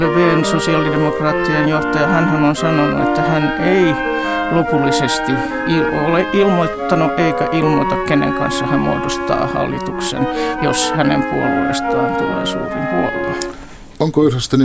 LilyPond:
<<
  \new Staff \with { instrumentName = "flute" } { \time 4/4 \tempo 4 = 142 d''4 dis''8 d''8 c''2 | ais'2 dis''4 f''4 | g''2 f''2 | g''4 gis''2 dis''4 |
f''2 ais''4 gis''4~ | gis''2. ais''8 gis''8 | fis''2 gis''4 f''4~ | f''4 dis''2 cis''4 | }
  \new Staff \with { instrumentName = "oboe" } { \time 4/4 ais'2. a'4 | f'2 c''4 ais'4~ | ais'4 c''2 ais'4~ | ais'4 gis'8 ais'8 c''2 |
cis''1~ | cis''1 | dis''8 cis''8 b'8 a'8 gis'2 | ais'2 gis'2 | }
  \new Staff \with { instrumentName = "clarinet" } { \time 4/4 f'4 g'2 f'8 dis'8 | d'2 g'4 f'4 | dis'2. d'4 | dis'2. gis'4~ |
gis'2 fis'2 | f'2. fis'8 f'8 | dis'2. cis'4~ | cis'2 c'4 f'4 | }
  \new Staff \with { instrumentName = "bassoon" } { \time 4/4 ais8 a8 g8 f8 dis4 f4 | ais,2 c'4 d'4 | dis'8 d'8 c'8 ais8 gis4 ais4 | dis'8 cis'8 c'8 ais8 gis2 |
cis'4 b4 ais8 fis8 cis'4~ | cis'2. fis4 | b8 ais8 b4 c'4 cis'4 | ais4 fis4 gis4 cis4 | }
>>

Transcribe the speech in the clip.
Löfven, sosiaalidemokraattien johtaja, hän on sanonut, että hän ei lopullisesti ole ilmoittanut eikä ilmoita, kenen kanssa hän muodostaa hallituksen, jos hänen puolueestaan tulee suurin puolue. Onko Yrsästäni